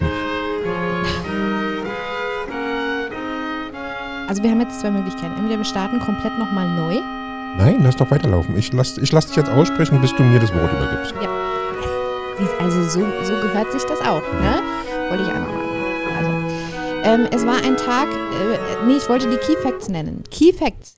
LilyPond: <<
  \new Staff \with { instrumentName = "oboe" } { \time 4/4 \tempo 4 = 97 c''4 cis''4 dis''4 f''4 | fis''4 dis''4 f''4 dis''4~ | dis''1~ | dis''2. e''4 |
gis''4 fis''4 e''4 dis''4 | e''4 fis''4 dis''4 e''4 | fis''4 gis''2 fis''4 | e''2 dis''2 | }
  \new Staff \with { instrumentName = "violin" } { \time 4/4 gis'2 ais'4 b'4 | ais'4 gis'2.~ | gis'1~ | gis'1 |
cis''2 ais'4 b'4~ | b'4 cis''4 b'4. ais'8 | b'2.~ b'8 a'8 | gis'4 cis''2 c''4 | }
  \new Staff \with { instrumentName = "clarinet" } { \time 4/4 dis'4 f'4 dis'4 gis'4 | cis'4 dis'4 cis'4 c'4~ | c'1~ | c'2. cis'4 |
e'4 cis'4 fis'2 | gis'4 fis'2 e'4 | dis'4 e'2 dis'4 | e'8 dis'8 e'4 a'4 gis'8 fis'8 | }
  \new Staff \with { instrumentName = "double bass" } { \time 4/4 gis4 f4 g4 gis4 | ais4 c'4 cis'4 gis4~ | gis1~ | gis2. cis'4~ |
cis'4 ais4 fis4 b4 | ais8 gis8 ais4 b4 cis'4 | b8 a8 gis8 fis8 e4 b4 | cis'8 b8 a8 gis8 fis4 gis4 | }
>>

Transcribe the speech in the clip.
nicht. Also wir haben jetzt zwei Möglichkeiten. Entweder wir starten komplett nochmal neu. Nein, lass doch weiterlaufen. Ich lass, ich lass dich jetzt aussprechen, bis du mir das Wort übergibst. Ja, also so, so gehört sich das auch. Ne? Ja. Wollte ich einmal mal sagen. Also, ähm, es war ein Tag, äh, nee, ich wollte die Key Facts nennen. Key Facts,